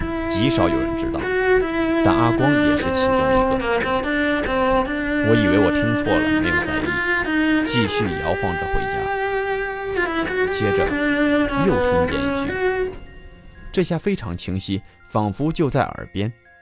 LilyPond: \new Staff \with { instrumentName = "cello" } { \time 4/4 \tempo 4 = 149 e'2. fis'4 | e'2 d'4 c'4~ | c'4 ais8 c'8 d'4 c'4 | d'2. dis'4 |
f'8 dis'8 f'4 dis'4 ais'8 gis'8 | g'1~ | g'8. f'16 e'8 fis'8 g'4 d'4~ | d'8 cis'8 b4 cis'4 fis'4 | }